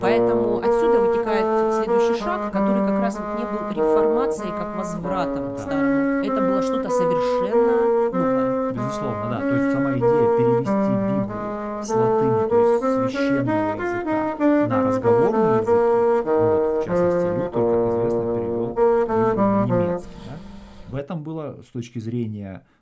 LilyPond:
\new Staff \with { instrumentName = "bassoon" } { \time 4/4 \tempo 4 = 96 ais,4 ais4 a4 ais8 gis8 | g4 gis4 dis4 gis4 | cis4 cis'4 c'4 b4 | ais4 c'4 gis4 cis'4 |
ais4 g4 gis4 a4 | ais8 c'8 cis'8 dis'8 f'8 dis'8 d'8 c'8 | ais8 a8 ais4 dis4 f4 | ais,2 ais8 a8 g8 f8 | }